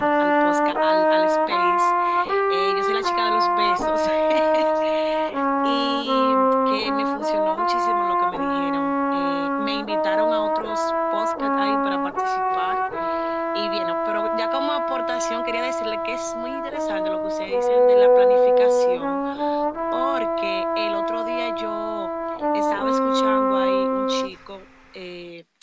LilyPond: \new Staff \with { instrumentName = "trombone" } { \time 4/4 \tempo 4 = 79 d'4 dis'4 f'4 g'4 | f'4 dis'2 cis'4 | c'4 cis'8 dis'8 f'4 cis'4~ | cis'4 dis'4 e'4 cis'4 |
fis'4 e'2.~ | e'2 dis'4 b4~ | b4 cis'8 d'8 e'2~ | e'4. d'8 c'2 | }